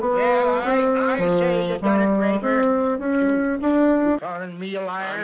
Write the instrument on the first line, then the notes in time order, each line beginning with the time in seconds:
bassoon
0.00 B3
0.64 C4
1.18 F3
1.81 G3
2.41 C4
2.98 C#4
3.61 D4